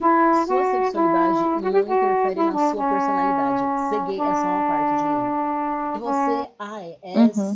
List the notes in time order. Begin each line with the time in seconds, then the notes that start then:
0.00 E4
0.46 F#4
0.92 E4
1.63 F#4
1.71 G4
1.85 F#4
2.33 E4
2.51 D4
2.74 C#4
4.15 D4
6.01 C#4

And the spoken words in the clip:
A sua sexualidade não interfere na sua personalidade. Ser gay é só uma parte de mim você ai, é uhum.